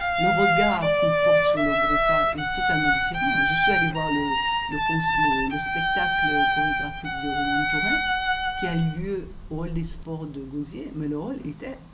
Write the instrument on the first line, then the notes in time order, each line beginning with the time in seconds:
violin
0.00 F5
0.81 D5
1.56 E5
2.37 F#5
3.13 G5
3.94 A#5
4.71 A5
5.49 G5
7.03 F#5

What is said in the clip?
Le regard qu'on porte sur le gros cas est totalement différent. Je suis allée voir le, le- le spectacle chorégraphique de Raymond Tourin qui a eu lieu au hall des sports de Gauzier, mais le hall était